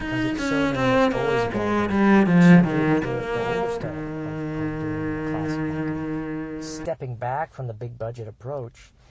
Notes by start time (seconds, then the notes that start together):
0.00 D#4
0.38 C#4
0.75 C4
1.11 A#3
1.53 G#3
1.90 G3
2.26 F3
2.64 D#3
3.04 A#3
3.82 D#3